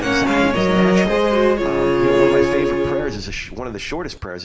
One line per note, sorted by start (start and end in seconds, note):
0.00 0.26 A#3
0.00 0.54 C#4
0.00 1.07 C#5
0.00 0.27 F#5
0.27 0.53 G#3
0.27 0.53 F5
0.54 1.08 F#3
0.54 1.06 A#4
0.54 1.57 D#5
1.06 1.60 G#3
1.06 1.32 G#4
1.06 1.58 C5
1.32 1.56 F#4
1.56 3.18 C#3
1.56 3.14 F4
1.56 3.16 G#4
1.56 3.14 C#5